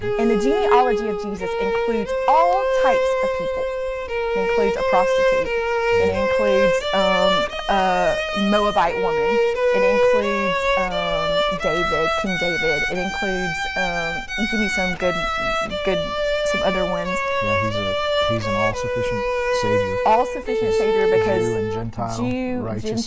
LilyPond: \new Staff \with { instrumentName = "violin" } { \time 4/4 \tempo 4 = 88 gis'2 ais'4 c''4~ | c''2 ais'4 c''4 | ais'4 c''4 d''4 dis''4~ | dis''4 ais'4 b'4 cis''4 |
d''4 e''4 fis''4 g''4~ | g''4 fis''4 e''4 d''4~ | d''4 cis''4 d''4 cis''8 b'8~ | b'2 a'2 | }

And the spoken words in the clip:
And the genealogy of Jesus includes all types of people. It includes a prostitute. It includes um, a Moabite woman. It includes um, David, King David. It includes um, give me some good, good, some other ones. Yeah, he's a he's an all sufficient Savior. All sufficient Savior because Jew and Gentile, Jew, righteous